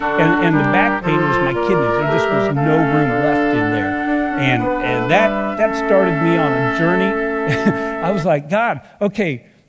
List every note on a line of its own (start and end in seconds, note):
0.00 0.48 D3
0.00 1.01 D4
0.00 0.51 F#4
0.00 0.50 A4
0.51 1.00 G3
0.51 1.02 G4
0.51 1.02 A#4
1.00 1.51 F3
1.00 2.04 F4
1.00 1.53 A4
1.00 1.53 C5
1.53 2.03 A#3
1.53 2.55 A#4
1.53 2.01 D5
2.01 2.28 A3
2.01 2.54 G4
2.01 2.52 E5
2.28 2.54 G3
2.54 3.05 A3
2.54 3.05 C#4
2.54 4.58 A4
2.54 3.56 F5
3.06 4.05 D3
3.06 5.60 D4
3.57 5.08 F#5
4.05 4.30 D4
4.30 4.55 C#4
4.59 4.82 B3
4.59 5.58 B4
4.82 5.08 A3
5.08 5.56 G3
5.08 8.25 E5
5.56 8.23 A3
5.56 8.25 C#4
5.56 8.25 A4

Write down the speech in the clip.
And, and the back pain was my kidneys. There just was no room left in there. And, and that, that started me on a journey. I was like, God, okay,